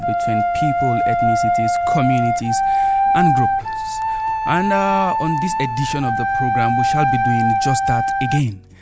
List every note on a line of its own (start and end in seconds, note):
0.00 2.40 F5
2.42 3.62 G5
3.63 6.00 A5
6.00 8.40 G5